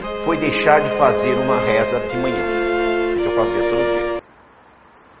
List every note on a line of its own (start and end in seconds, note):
0.00 2.10 G#3
0.00 2.12 G#4
0.00 3.16 C5
0.00 2.08 D#5
2.08 3.16 A3
2.08 4.19 F4
2.08 3.14 F5
3.17 4.19 A#3
3.17 4.19 A#4
3.17 4.19 D5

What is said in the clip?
foi deixar de fazer uma reza de manhã, que eu fazia todo dia.